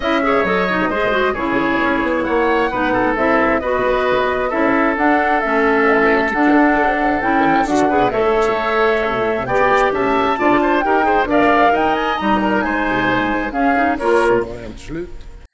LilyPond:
<<
  \new Staff \with { instrumentName = "flute" } { \time 4/4 \tempo 4 = 133 e''4 dis''2 cis''4~ | cis''4 fis''2 e''4 | dis''2 e''4 fis''4 | e''2 fis''2 |
g''4 fis''4 e''2~ | e''4 g''4 a''2 | g''4 f''4 g''8 gis''8 ais''4 | gis''2 f''4 cis''4 | }
  \new Staff \with { instrumentName = "oboe" } { \time 4/4 dis''8 cis''4. c''4 gis'4~ | gis'4 cis''4 b'8 a'4. | b'2 a'2~ | a'1~ |
a'4. b'8 cis''2~ | cis''4 d''4 e''4 d''8 c''8 | ais'8 c''8 d''4 dis''4. ais'8 | c''2 gis'4 ais'4 | }
  \new Staff \with { instrumentName = "clarinet" } { \time 4/4 e'8 gis'8 a'8 dis'8 gis'8 fis'8 e'4~ | e'2 dis'4 e'4 | fis'2 e'4 d'4 | cis'2 d'2 |
e'4 fis'8 gis'8 a'2~ | a'4 g'2 f'4 | g'8 gis'8 ais'2 dis'4~ | dis'2 cis'8 dis'8 f'4 | }
  \new Staff \with { instrumentName = "bassoon" } { \time 4/4 cis'4 fis4 gis4 cis4 | cis'8 b8 ais4 b4 c'4 | b2 cis'4 d'4 | a2 d'2 |
cis'4 d'4 a2~ | a4 b4 cis'4 d'4 | dis'4 d'4 dis'4 g4 | gis2 cis'4 ais4 | }
>>